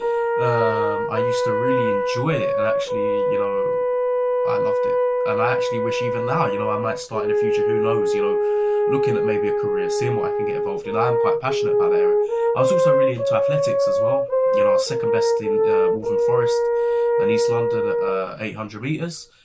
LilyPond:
\new Staff \with { instrumentName = "horn" } { \time 4/4 \tempo 4 = 105 ais'2 b'2 | cis''4 b'2.~ | b'1~ | b'8 gis'2.~ gis'8~ |
gis'2. ais'4 | gis'4. ais'8 c''4 cis''4~ | cis''4 c''4 ais'4 a'4 | ais'1 | }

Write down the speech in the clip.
Um, I used to really enjoy it and actually, you know, I loved it. And I actually wish even now, you know, I might start in the future, who knows, you know, looking at maybe a career, seeing what I can get involved in. I am quite passionate about that area. I was also really into athletics as well. You know, I was second best in uh, Waltham Forest and East London at uh, 800 meters.